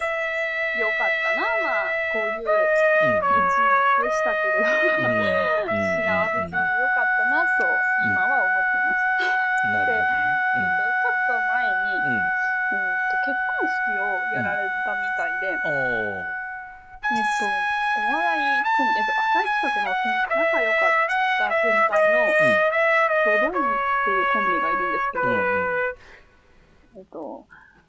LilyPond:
\new Staff \with { instrumentName = "trumpet" } { \time 4/4 \tempo 4 = 74 e''2. dis''4 | cis''4 dis''2 e''4 | fis''1~ | fis''1~ |
fis''1~ | fis''4 gis''2 a''4 | gis''8 fis''8 e''4 fis''8 e''8 dis''4 | e''8 dis''8 cis''2 b'4 | }